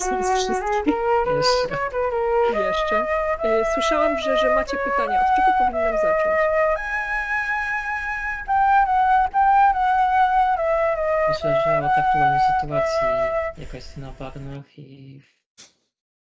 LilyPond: \new Staff \with { instrumentName = "flute" } { \time 4/4 \tempo 4 = 142 fis'4. gis'8 ais'4 b'4 | cis''8 b'8 ais'4 dis''2 | e''2 dis''4 cis''4 | fis''4. e''8 dis''2 |
gis''1 | g''4 fis''4 g''4 fis''4~ | fis''4 e''4 dis''4 e''4 | fis''2 e''2 | }